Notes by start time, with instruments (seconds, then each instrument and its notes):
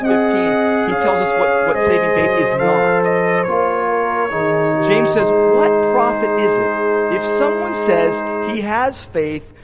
0.00 tuba C4, trombone G#4, horn D#5, trumpet F#5
0.88 tuba C#4, horn C#5, trumpet F5
1.73 tuba G#3, horn C5, trumpet D#5
2.17 tuba F#3
2.58 tuba F3, trombone A4, trumpet F5
3.04 trumpet D#5
3.43 tuba A#3, trombone F4, trumpet C#5
3.89 horn A#4
4.30 tuba D#3, trombone D#4, horn G#4
4.75 horn G4
5.17 tuba G#3, horn G#4, trumpet C5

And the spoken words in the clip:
15, he tells us what, what saving faith is not. James says, What profit is it if someone says he has faith,